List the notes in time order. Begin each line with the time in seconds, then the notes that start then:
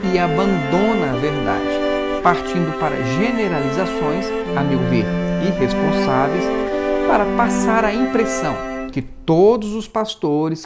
0.00 A3 C4 A4 F5
1.10 B3 D4 G4 D5
2.23 C4 E5
3.34 A3 A4
4.45 F3 D5
5.56 G3 B3 G4
6.11 A3 C4
6.68 B3 D4
7.23 G3 B3
7.78 C4 E5